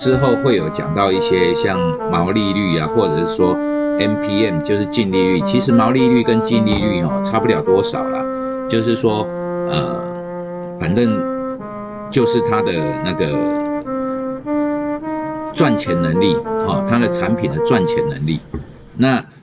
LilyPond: \new Staff \with { instrumentName = "bassoon" } { \time 4/4 \tempo 4 = 106 cis'4 gis4 ais4 b8 a8 | gis4 a4 d'2~ | d'4 ais8 g8 c'8 ais8 a8 g8 | f8 g8 a8 ais8 c'2 |
f2.~ f8 c'8~ | c'8 gis4 ais4 dis'4 d'8~ | d'8 c'4 d'4 dis'4 d'8 | c'8 ais8 a8 g8 f4 ais4 | }